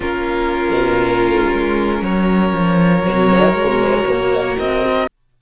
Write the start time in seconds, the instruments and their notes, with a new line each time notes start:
0.00 cello A#3, viola C#4, violin F4 A#4
1.54 cello G#3
2.02 cello F#3, violin A#4 C#5
2.53 cello F3
3.04 cello F#3, viola F#4
3.54 cello G#3
4.06 cello A#3
4.58 cello C4, violin D#5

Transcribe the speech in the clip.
eh, el no comer comida animal